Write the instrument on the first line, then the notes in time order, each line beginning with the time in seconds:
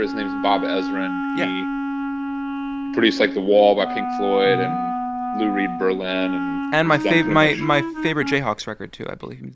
clarinet
0.00 C#4
3.76 B3
6.02 C#4
6.80 D#4
7.57 E4
7.92 D#4
8.18 C#4